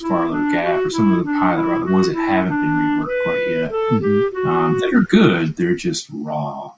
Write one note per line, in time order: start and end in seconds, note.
0.00 0.30 E4
0.30 0.61 D4
0.62 0.90 F#4
0.90 1.21 E4
1.22 1.53 D4
1.53 1.84 E4
1.84 2.12 F#4
2.12 2.43 E4
2.47 3.06 D4
3.06 3.67 B4
3.69 4.00 A4
4.00 4.31 G4
4.31 4.93 F#4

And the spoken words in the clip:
Farlow Gap or some of the pilot route, the ones that haven't been reworked quite yet. Mm-hmm. Um, that are good. They're just raw.